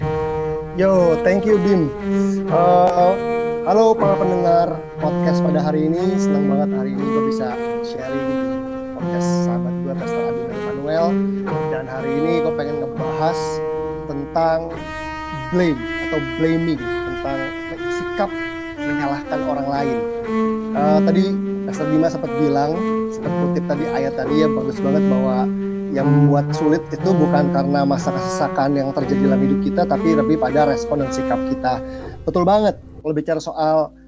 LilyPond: \new Staff \with { instrumentName = "double bass" } { \time 4/4 \tempo 4 = 60 dis4 ais8 gis8 g8 dis8 ais4 | dis4 f4 g4 a8 ais8 | c'4 f4 ais8 gis8 g8 dis8 | ais4 dis4.~ dis16 dis'4 e'16~ |
e'8. f'8 e'8 f'8 e'8 d'8 c'8 ais16~ | ais16 a8 g4 c'8 ais8 a8 f8 ais16~ | ais16 a8 g4~ g16 d8 dis8 f4 | fis4 g4 a8 ais8 c'4 | }